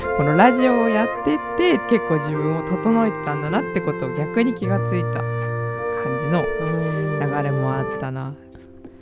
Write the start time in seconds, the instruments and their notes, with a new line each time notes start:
0.00 tuba A3, trombone F4, horn C5, trumpet F5
0.58 trumpet D#5
1.14 tuba A#3, horn A#4, trumpet D5
2.29 tuba D#3, trombone G4, trumpet C5
3.47 tuba F3, trombone F4, horn A4
4.61 tuba A#2, horn A#4, trumpet D5
5.76 tuba A#3
6.36 tuba A3
6.93 tuba G3
7.48 horn A4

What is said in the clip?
このラジオをやってて結構自分を整えてたんだなってことを逆に気がついた感じの流れもあったな。